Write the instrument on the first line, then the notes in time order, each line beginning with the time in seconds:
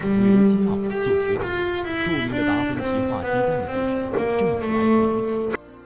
double bass
0.00 G3
0.90 G4
1.41 F4
1.84 E4
2.31 D4
2.78 C4
3.22 B3
3.67 C4
4.17 A#3
4.61 A3